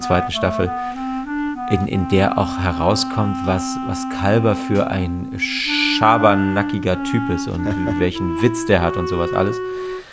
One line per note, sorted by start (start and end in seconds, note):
0.00 0.30 B3
0.33 0.64 A3
0.64 0.94 B3
0.94 1.25 C4
1.25 1.55 D4
1.55 1.86 B3
1.89 5.64 C4
5.64 6.88 D4
6.88 7.50 C#4
7.53 8.11 D4
8.11 8.73 E4
8.75 10.00 F#4